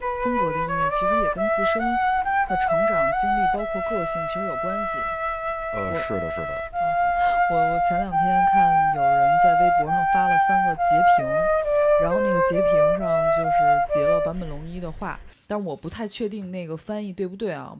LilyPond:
\new Staff \with { instrumentName = "flute" } { \time 4/4 \tempo 4 = 134 b'4. cis''8 d''4 e''4 | fis''4 g''8 fis''8 e''4 fis''4 | e''1~ | e''2. f''4~ |
f''2 g''2 | f''2 g''2 | f''4 dis''4 d''4 c''4 | d''4 e''4 f''4 d''4 | }